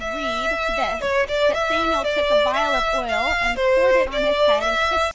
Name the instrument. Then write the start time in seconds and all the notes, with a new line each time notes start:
violin
0.00 E5
1.00 C#5
1.28 D5
1.54 E5
2.04 D5
2.53 E5
3.08 F5
3.56 C5
4.12 D5
4.60 E5